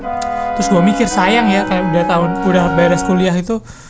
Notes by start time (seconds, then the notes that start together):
0.00 G#3 B3 B4 F5
0.57 C#4
1.06 F#3 D#4 F#5
1.65 G#5
2.18 C#4 A#4 F#5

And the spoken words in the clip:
Terus gue mikir sayang ya kalau udah tahun udah beres kuliah itu